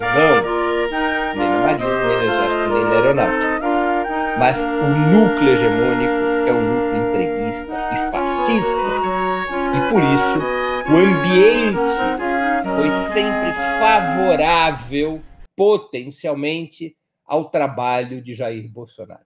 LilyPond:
<<
  \new Staff \with { instrumentName = "flute" } { \time 4/4 \tempo 4 = 133 f''4 d''4 g''4 f''4 | dis''4 f''8 dis''8 d''4 c''8 dis''8 | f''4 g''4 f''2~ | f''1~ |
f''4 fis''4 gis''4 ais''4~ | ais''4 gis''4 fis''4 gis''4~ | gis''2 fis''4 f''4 | dis''2 f''2 | }
  \new Staff \with { instrumentName = "oboe" } { \time 4/4 d''4 ais'2. | c''2 ais'4 a'4 | ais'1~ | ais'1~ |
ais'2 cis''4. b'8 | cis''4. b'8 ais'4 dis''4 | cis''4. c''8 ais'4 gis'4 | ais'4 gis'2. | }
  \new Staff \with { instrumentName = "clarinet" } { \time 4/4 ais'4 f'4 dis'4 f'4 | g'4 f'2 dis'4 | f'4 dis'4 d'2~ | d'1~ |
d'4 dis'4 f'4 fis'4~ | fis'4 f'4 fis'2 | f'4 dis'4 cis'8 dis'8 f'8 dis'8 | cis'4 c'4 cis'4 c'4 | }
  \new Staff \with { instrumentName = "bassoon" } { \time 4/4 ais2 dis'4 d'4 | c'8 ais8 a4 ais4 c'4 | d'4 dis'4 ais2~ | ais1~ |
ais4 dis'4 cis'8 b8 ais8 gis8 | fis4 cis'4 dis'8 cis'8 b4 | cis'4 fis8 gis8 ais8 c'8 cis'4 | fis4 gis4 cis2 | }
>>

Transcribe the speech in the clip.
Não. Nem na Marinha, nem no Exército, nem na Aeronáutica. Mas o núcleo hegemônico é o núcleo entreguista e fascista. E por isso, o ambiente foi sempre favorável, potencialmente, ao trabalho de Jair Bolsonaro.